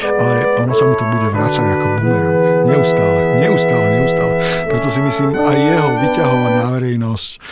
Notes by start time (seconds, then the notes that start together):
0.00 G#3 B3 B4 D5
0.65 A3 E4 A4 C#5
1.32 D3 D4 F#4 B4
1.99 E3 B3 G#4
2.67 E5
4.64 A3 C#4 A4
5.33 D4 F#5
5.97 B3 B4 G5